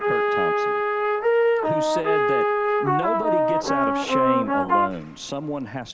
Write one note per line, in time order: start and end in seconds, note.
0.00 1.22 G#4
1.22 1.63 A#4
1.63 2.03 D#4
2.04 2.86 G#4
2.86 3.03 F#4
3.03 3.23 E4
3.23 3.63 D#4
3.66 4.07 C#4
4.07 4.46 C4
4.46 4.66 C#4
4.69 4.90 F4